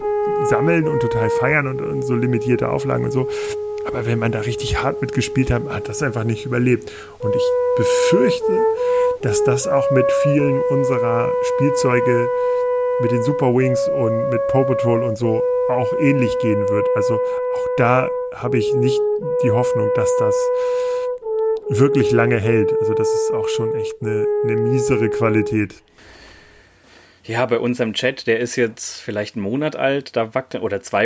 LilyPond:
\new Staff \with { instrumentName = "horn" } { \time 4/4 \tempo 4 = 75 gis'4 ais'4 gis'2~ | gis'1~ | gis'4 b'4. a'8 b'8 gis'8 | cis''4 b'2.~ |
b'4 cis''2 b'4~ | b'2. gis'4 | b'2~ b'8 a'8 gis'4 | a'2 gis'2 | }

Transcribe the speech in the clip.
sammeln und total feiern und, und, so limitierte Auflagen und so. Aber wenn man da richtig hart mitgespielt hat, hat das einfach nicht überlebt. Und ich befürchte, dass das auch mit vielen unserer Spielzeuge, mit den Super Wings und mit Paw Patrol und so auch ähnlich gehen wird. Also auch da habe ich nicht die Hoffnung, dass das wirklich lange hält. Also das ist auch schon echt eine, eine miesere Qualität. Ja, bei unserem Chat, der ist jetzt vielleicht einen Monat alt, da wackeln, oder zwei